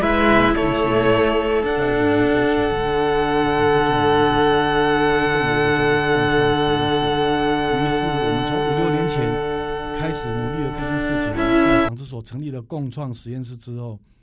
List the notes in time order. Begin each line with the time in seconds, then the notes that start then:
0.00 G#3 E4 B4 E5
0.55 A3 A4 C#5
1.62 D4 F#5
2.71 D3
10.78 D4
11.35 C#4 E4 E5